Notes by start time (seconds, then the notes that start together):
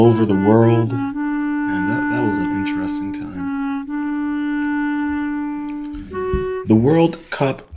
0.00 E4
0.26 D4
0.58 E4
0.85 C#4
1.12 D4
3.32 C#4
3.85 D4
6.10 F#4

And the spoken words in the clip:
over the world? Man, that, that was an interesting time. The World Cup